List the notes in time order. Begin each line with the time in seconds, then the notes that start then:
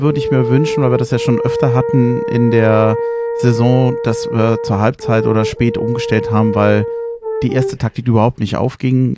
0.00 A4
1.09 A#4
4.99 A4
5.56 A#4
7.22 A4
7.47 G4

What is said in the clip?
würde ich mir wünschen, weil wir das ja schon öfter hatten in der Saison, dass wir zur Halbzeit oder spät umgestellt haben, weil die erste Taktik überhaupt nicht aufging.